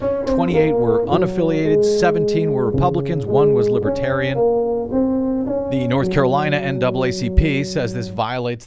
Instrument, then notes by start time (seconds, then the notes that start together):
tuba
0.00 C#4
0.25 C4
0.53 A#3
1.11 F#3
1.63 G#3
2.73 C#3
3.27 G#3
3.84 C#4
4.35 A#3
4.91 C4
5.46 C#4
6.00 F#3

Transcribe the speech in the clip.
28 were unaffiliated, 17 were Republicans, one was libertarian. The North Carolina NAACP says this violates